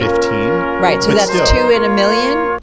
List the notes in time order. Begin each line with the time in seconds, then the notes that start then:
0.00 A#3 C#4 F4 A#4
0.85 F#3 A#4
1.28 D#4 C5
1.71 A#3 F4 C#5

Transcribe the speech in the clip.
15. Right. So that's still, two in a million?